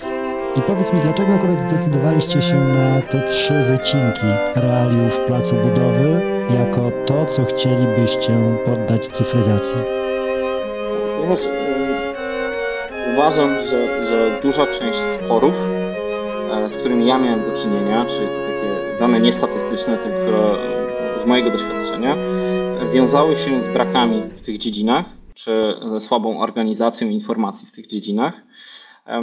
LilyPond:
<<
  \new Staff \with { instrumentName = "violin" } { \time 4/4 \tempo 4 = 79 c''2. f''4 | g''4 f''4 dis''4 d''4~ | d''4 c''2. | dis''2. f''4 |
fis''4 gis''8 fis''8 f''4 fis''8 f''8 | dis''2 cis''2~ | cis''2. dis''4 | e''4 dis''4 cis''2 | }
  \new Staff \with { instrumentName = "horn" } { \time 4/4 g'4 a'4. ais'8 c''4 | dis''4. d''4 c''4. | b'4 g'2. | c''2. cis''4~ |
cis''4 dis''4 cis''2~ | cis''4 c''4 gis'2~ | gis'4 ais'8 b'8 cis''4 b'4~ | b'8 ais'8 b'2 ais'4 | }
  \new Staff \with { instrumentName = "horn" } { \time 4/4 e'2 f'8 g'8 f'4 | g'4 c'8 d'8 dis'8 g'8 gis'4 | g'8 f'8 dis'2. | g'2 gis'2 |
ais'4 gis'2 fis'8 gis'8 | ais'4 gis'8 fis'8 f'2~ | f'4 fis'2. | e'4 fis'4 gis'4 fis'8 e'8 | }
  \new Staff \with { instrumentName = "cello" } { \time 4/4 c'8 ais8 a8 g8 f8 e8 f8 d8 | c'8 ais8 a8 b8 c'4 f4 | g4 c2. | c'8 cis'8 c'4 gis4 cis'4 |
c'8 ais8 c'4 cis'8 c'8 ais8 gis8 | fis4 gis4 cis2~ | cis4 fis8 gis8 ais8 fis8 b8 ais8 | gis4 fis4 e4 fis4 | }
>>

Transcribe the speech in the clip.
I powiedz mi, dlaczego akurat zdecydowaliście się na te trzy wycinki realiów placu budowy jako to, co chcielibyście poddać cyfryzacji? Ponieważ um, uważam, że, że duża część sporów, z którymi ja miałem do czynienia, czyli to takie dane niestatystyczne, tylko z mojego doświadczenia, wiązały się z brakami w tych dziedzinach, czy ze słabą organizacją informacji w tych dziedzinach.